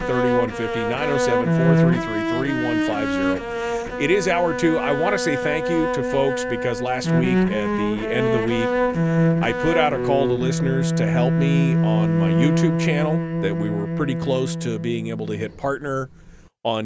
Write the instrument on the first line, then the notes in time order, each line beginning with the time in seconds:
cello
0.00 B3
0.49 A#3
0.98 B3
1.44 E3
1.95 E4
2.45 D#4
2.93 C#4
3.37 A#3
3.90 B3
7.04 E3
7.23 F#3
7.48 G#3
8.01 A3
8.48 B3
8.94 E3
9.46 B3
9.90 B2
10.38 E3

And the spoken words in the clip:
3150, 907 433 3150. It is hour two. I want to say thank you to folks because last week at the end of the week, I put out a call to listeners to help me on my YouTube channel that we were pretty close to being able to hit partner on